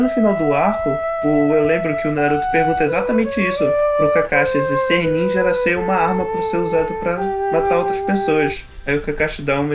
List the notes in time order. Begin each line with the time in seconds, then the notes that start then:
0.00 E5
2.14 F#5
2.86 B4
3.23 C#5
3.56 D5
4.32 C5
5.01 B4
5.75 A4
7.15 G4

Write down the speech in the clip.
no final do arco, o, eu lembro que o Naruto pergunta exatamente isso pro Kakashi, se ser ninja era ser uma arma pra ser usado pra matar outras pessoas. Aí o Kakashi dá uma